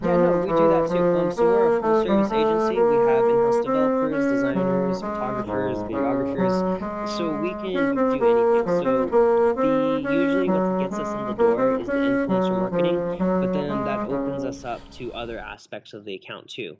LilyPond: \new Staff \with { instrumentName = "bassoon" } { \time 4/4 \tempo 4 = 132 f4 e4 f4 ais4 | a8 g8 a4 ais2 | c'4 cis'4 fis4 gis4 | gis,4 cis4 fis4 gis4~ |
gis4 cis'8 c'8 ais4 f8 c'8 | ais4 c'4 cis'4 fis4 | gis4 ais8 c'8 cis'4 fis4 | f4 fis4 gis4 cis4 | }